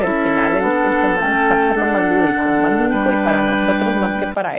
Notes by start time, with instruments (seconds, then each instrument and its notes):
0.00 bassoon C#4, clarinet E4, oboe A4, flute E5
0.59 bassoon B3, clarinet D4, flute F#5
1.19 bassoon A3, clarinet C#4, flute G5
1.74 bassoon D4, clarinet D4, flute F#5
2.35 bassoon D3
2.88 bassoon G3, oboe B4, flute G5